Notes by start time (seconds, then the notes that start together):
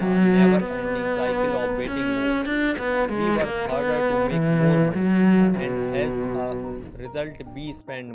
0.00 F#3
0.60 B3
1.87 C#4
2.45 D4
2.78 B3
3.09 G#3
3.42 A#3
3.69 B3
4.30 E3
4.94 F#3
5.57 B2